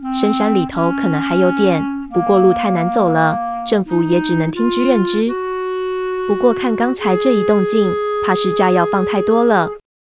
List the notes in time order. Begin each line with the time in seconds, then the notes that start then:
0.00 C4
0.71 C#4
2.08 A#3
3.85 D#4
4.53 F4
5.25 F#4
6.98 G#4